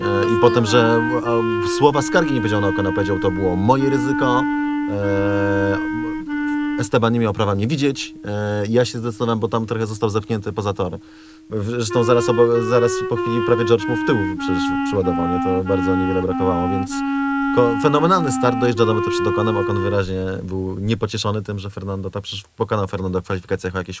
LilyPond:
\new Staff \with { instrumentName = "clarinet" } { \time 4/4 \tempo 4 = 96 f'4 dis'4 f'4 dis'4~ | dis'2 d'2 | dis'2 d'4 dis'4~ | dis'1~ |
dis'2. f'4 | fis'4 f'4 dis'4 cis'4 | c'4 cis'4 c'4 cis'4~ | cis'4 c'4 f'2 | }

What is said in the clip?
E, I potem, że a, słowa skargi nie powiedział na Okona, powiedział, to było moje ryzyko. E, Esteban nie miał prawa mnie widzieć. E, ja się zdecydowałem, bo tam trochę został zepchnięty poza tor. Zresztą zaraz, obok, zaraz po chwili prawie George mu w tył przecież przyładował, nie? To bardzo niewiele brakowało, więc fenomenalny start, dojeżdża do mety przed Okonem. Okon wyraźnie był niepocieszony tym, że Fernando, tak przecież pokonał Fernando w kwalifikacjach o jakieś